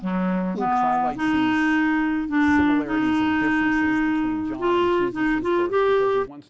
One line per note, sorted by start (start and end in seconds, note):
0.00 0.57 F#3
0.57 1.15 B3
1.15 2.28 D#4
2.28 2.85 D4
2.85 4.57 D#4
4.58 5.12 F4
5.12 5.41 D#4
5.41 5.69 F4
5.69 6.26 G4